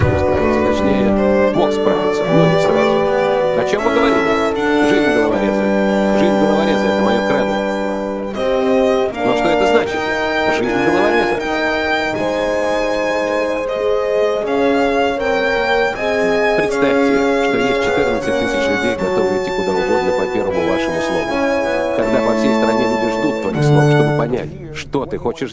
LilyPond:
<<
  \new Staff \with { instrumentName = "violin" } { \time 4/4 \tempo 4 = 79 b'4. c''8 d''2~ | d''4 e''4 fis''4 g''4~ | g''2. dis''4 | f''4 g''4 gis''4 g''4 |
gis''2 dis''4 f''4 | g''4 gis''4 f''2 | fis''4 a''2 gis''4~ | gis''4 a''2 fis''4 | }
  \new Staff \with { instrumentName = "horn" } { \time 4/4 fis'4 g'4 a'4 b'4~ | b'4 a'2 b'4~ | b'2. g'4 | ais'1 |
c''2. cis''4~ | cis''4 dis''4 cis''2~ | cis''2 b'2 | cis''2. a'4 | }
  \new Staff \with { instrumentName = "horn" } { \time 4/4 d'2. g'4~ | g'8 fis'8 e'4 d'2~ | d'2. c'4 | d'4 dis'4 f'4 dis'4~ |
dis'2 gis'2 | ais'4 gis'2. | cis'4 fis'2 e'4~ | e'2. d'4 | }
  \new Staff \with { instrumentName = "double bass" } { \time 4/4 b8 a8 g4. fis8 e8 a8 | b4 cis'4 d'4 g4~ | g2. c'4 | ais4 dis'4 d'4 dis'4 |
gis2. cis'4 | c'8 ais8 c'4 cis'4. b8 | ais8 gis8 fis4 b4 e'8 dis'8 | cis'8 b8 a2 d4 | }
>>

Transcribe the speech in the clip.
этим справиться. Точнее, мог справиться, но не сразу. О чем вы говорили? Жизнь головореза. Жизнь головореза— это мое кредо. Но что это значит? Жизнь головореза. Представьте, что есть 14 тысяч людей, готовые идти куда угодно по первому вашему слову. Когда по всей стране люди ждут твоих слов, чтобы понять, что ты хочешь